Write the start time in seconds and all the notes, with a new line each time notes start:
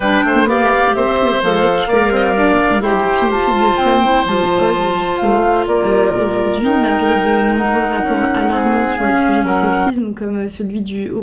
0.00 G3 D4 B4 G5
0.24 A3 C5
0.44 B3 G4 D5 F5
0.94 C4 C5 E5
1.41 F3 A4 F5
1.86 A#3 A#4 D5
2.10 C4 D#5
2.25 D5
2.37 D4
2.80 E4 G4 C5 G5
3.30 F4 A5
3.53 F4
3.77 C4 G5
4.03 E4
4.24 F3 F4 A5
5.17 A3 F5
5.66 A#3 A#4 D5
6.12 A#2
6.61 D#3 D#4 G5
7.55 D#4 F#5
8.03 C#4
8.50 C4 G#4
8.97 C#4 F5
9.43 F#3 A#4 F#5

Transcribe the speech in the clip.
Oui, merci beaucoup. Et c'est vrai qu'il euh, y a de plus en plus de femmes qui osent justement aujourd'hui, malgré de nombreux rapports alarmants sur le sujet du sexisme, comme celui du Haut